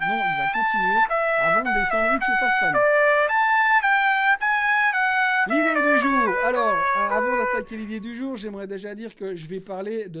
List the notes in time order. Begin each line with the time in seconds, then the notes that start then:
0.00 G5
0.53 A5
1.09 E5
1.65 F#5
1.90 E5
2.20 F#5
2.73 D5
3.28 A5
3.82 G5
4.40 G#5
4.93 F#5
5.49 E5
5.75 D5
6.01 C#5
6.26 B4
6.55 C#5
7.10 B4